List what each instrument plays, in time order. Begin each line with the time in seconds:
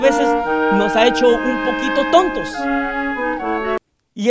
0.00 bassoon A#3, clarinet D4, oboe A#4, flute F5
0.44 bassoon D#3, clarinet D#4, flute G5
1.26 bassoon G#3, oboe C5, flute G#5
2.51 clarinet C#4, bassoon C#4, oboe G#4, flute F5
2.81 flute F#5
2.95 flute G#5
3.14 bassoon B3, clarinet D#4
3.37 bassoon A3, clarinet E4, oboe C#5, flute F#5
3.60 clarinet F#4, flute E5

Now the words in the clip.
veces nos ha hecho un poquito tontos. Y